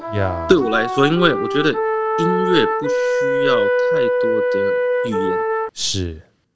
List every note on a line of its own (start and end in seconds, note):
0.00 0.57 E4
0.57 1.14 F#4
1.15 1.72 G4
1.73 2.83 A4
2.83 5.09 B4
5.11 5.68 A4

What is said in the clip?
呀，对我来说，因为我觉得音乐不需要太多的语言，是